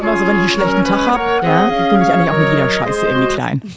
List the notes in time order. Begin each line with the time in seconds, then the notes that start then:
0.00 C#3 F4 G#4 C#5
0.57 F#3 C#4 A#4
0.83 G#3 B4
1.13 A#3 A#4 C#5 F#5
1.41 C4 G#4 D#5
1.69 C#4 F5
1.99 C#5
2.27 F#3 A#4 D#5
2.83 G#3 G#4 C5
3.11 F#4